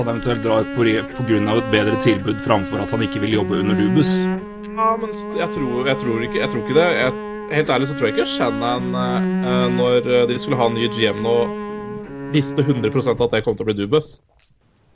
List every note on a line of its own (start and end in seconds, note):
0.00 1.09 C#4
1.12 2.19 C4
2.19 3.28 C#4
3.33 4.38 F#3
4.38 7.66 G#3
7.69 8.77 C#4
8.77 9.86 F#3
9.87 12.05 G#3
12.06 13.16 C#3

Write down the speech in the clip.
han eventuelt drar på pga. et bedre tilbud framfor at han ikke vil jobbe under Dubus. Ja, men jeg tror, jeg tror, ikke, jeg tror ikke det. Jeg helt ærlig så tror jeg ikke Shannon, uh, når de skulle ha en ny GM nå, visste 100% at det kom til å bli Dubus.